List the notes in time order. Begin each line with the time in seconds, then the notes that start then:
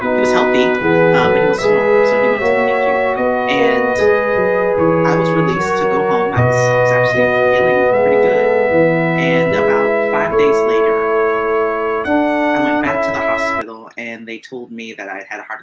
0.00 B3 D#4 F#4 B4
0.79 E3 B3 G#4
1.19 F#3 A4
1.57 G#3 G#4 B4 E5
2.38 A#3 F#4 C#5
3.15 B3 B4 D#5
3.56 A#3
3.97 G#3 G#4
4.35 F#3
4.77 E3 C#5
5.53 F#3 F#4 A#4
6.34 B2 B4 D#5
7.14 B3 F#4
7.91 G#3 G#4 E5
8.30 A4
8.70 E3 B4
9.50 G#3 E4
10.29 A3 A4 C#5
12.04 D4 F#5
12.84 C#4 E4 E5